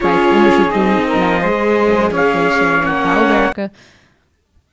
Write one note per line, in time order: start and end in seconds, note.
0.00 0.71 C#4
0.00 0.68 F4
0.00 1.06 G#4
0.00 0.71 C#5
0.68 1.41 C4
0.68 1.39 D#4
0.68 2.12 D#5
1.06 1.40 A#4
1.40 2.10 G#3
1.40 2.80 G#4
1.40 2.10 C5
2.10 2.81 C#4
2.10 3.52 C#5
2.10 2.85 F5
2.80 3.52 A#3
2.80 3.50 C#4
2.80 3.52 F#5